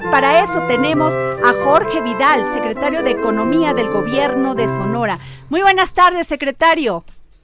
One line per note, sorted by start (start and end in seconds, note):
0.00 0.46 F3
0.00 0.91 F4
0.00 0.45 A4
0.00 0.46 A5
0.46 0.69 E3
0.46 0.93 B4
0.46 0.93 F5
0.71 0.90 D3
0.90 1.36 C3
0.90 1.59 G4
0.90 1.37 C5
0.90 1.36 E5
1.36 1.82 G3
1.36 1.82 B4
1.36 1.82 D5
1.59 1.80 F4
1.80 2.28 A3
1.80 2.26 E4
1.80 2.29 A4
1.80 2.27 C5
2.27 2.74 B3
2.27 2.74 D4
2.27 2.50 G4
2.27 2.72 D5
2.50 2.72 F4
2.74 2.97 C4
2.74 2.95 C4
2.74 3.63 E4
2.74 2.96 E5
2.95 3.17 G#3
2.95 3.18 B3
2.95 3.17 D5
3.17 3.40 A3
3.17 4.09 C4
3.17 3.62 C5
3.43 3.65 E3
3.63 3.87 F3
3.63 4.09 A4
3.63 4.55 D5
3.87 4.10 D3
4.09 4.56 G3
4.09 4.54 B3
4.09 5.01 G4
4.54 5.02 C3
4.54 5.00 E4
4.54 5.00 C5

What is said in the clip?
Para eso tenemos a Jorge Vidal, secretario de Economía del Gobierno de Sonora. Muy buenas tardes, secretario.